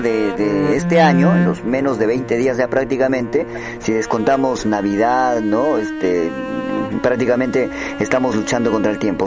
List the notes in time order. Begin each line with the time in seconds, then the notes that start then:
0.00 A#3
0.38 D3
0.77 F3
1.54 A#2
3.81 A#3
4.63 D#4
6.15 C4
6.92 C#4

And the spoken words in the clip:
de, de este año, en los menos de 20 días ya prácticamente, si descontamos Navidad, ¿no? Este, prácticamente estamos luchando contra el tiempo.